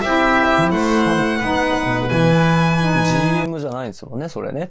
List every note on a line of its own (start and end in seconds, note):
0.00 0.71 C4
0.00 1.40 E4
0.00 0.72 G4
0.00 0.69 E5
0.71 1.40 A3
0.71 1.39 C5
0.71 2.08 F#5
1.39 2.09 B3
1.39 2.08 D#4
1.39 3.45 B4
2.08 3.46 E3
2.08 2.77 E4
2.08 3.46 G#5
2.79 3.46 D#4